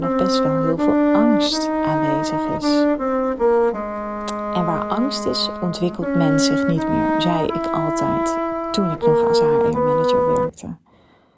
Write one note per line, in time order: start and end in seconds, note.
0.00 0.75 C4
0.76 1.51 D4
1.51 2.61 D#4
2.61 2.98 D4
2.98 3.35 C4
3.38 3.72 A#3
3.72 5.97 G#3
6.00 6.75 C#4
6.75 7.48 D#4
7.48 8.98 E4
9.01 9.72 A#3
9.72 10.47 B3